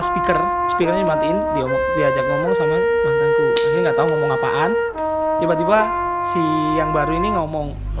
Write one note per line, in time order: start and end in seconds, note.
0.00 0.82 F4
0.83 1.66 D#4
1.66 2.46 C5
2.46 4.92 A#4
4.93 5.75 D#4
5.78 7.41 F4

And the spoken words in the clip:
speaker, speakernya dimatiin, dia ngomong, diajak ngomong sama mantanku. Akhirnya nggak tahu ngomong apaan. Tiba-tiba si yang baru ini ngomong